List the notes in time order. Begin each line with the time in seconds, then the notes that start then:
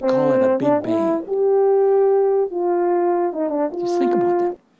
0.01 C4
0.61 D4
0.84 E4
1.27 G4
2.50 F4
3.32 D#4
3.49 D4
3.72 F4